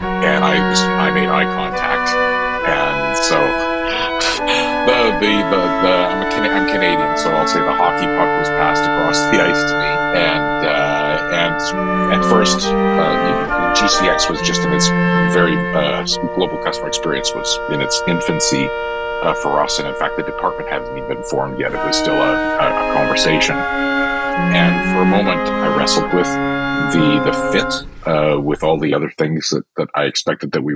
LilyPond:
<<
  \new Staff \with { instrumentName = "oboe" } { \time 4/4 \tempo 4 = 69 cis''2 d''4 gis''4~ | gis''8 fis''8 gis''4 e''4 fis''4 | e''4 f''2.~ | f''4. d''4 dis''4 d''8~ |
d''8 c''2 d''4.~ | d''1~ | d''4 fis''4 gis''4 f''4 | gis''4 dis''4 f''2 | }
  \new Staff \with { instrumentName = "oboe" } { \time 4/4 ais'2 b'2~ | b'2 a'2~ | a'1~ | a'2~ a'8 g'4 f'8 |
g'8 a'2 ais'4.~ | ais'1~ | ais'2 gis'2~ | gis'1 | }
  \new Staff \with { instrumentName = "trombone" } { \time 4/4 fis'2. e'4~ | e'4 d'4 e'4. d'8~ | d'8 cis'8 d'2.~ | d'2 c'8 ais8 c'8 d'8 |
dis'8 f'2.~ f'8~ | f'1~ | f'4 dis'2 cis'4~ | cis'4 c'4 cis'4 c'4 | }
  \new Staff \with { instrumentName = "cello" } { \time 4/4 fis2 b4 e'4~ | e'4 b4 cis'4 d'4 | a4 d2.~ | d4. fis4 g8 a8 ais8~ |
ais8 f2 ais4.~ | ais1~ | ais4 dis'4 c'4 cis'4 | f8 fis8 gis4 cis2 | }
>>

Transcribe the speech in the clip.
and I was, I made eye contact, and so the the the, the I'm Canadian, so I'll say the hockey puck was passed across the ice to me, and uh, and at first. Uh, you know, GCX was just in its very uh, global customer experience was in its infancy, uh, for us. And in fact, the department hadn't even been formed yet. It was still a, a conversation. And for a moment, I wrestled with the the fit uh, with all the other things that, that I expected that we